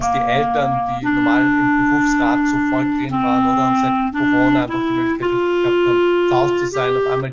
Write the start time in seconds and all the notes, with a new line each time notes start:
0.00 A#3
1.02 D4
3.09 C4
4.12 D4
4.67 E4
5.20 F4
6.71 G4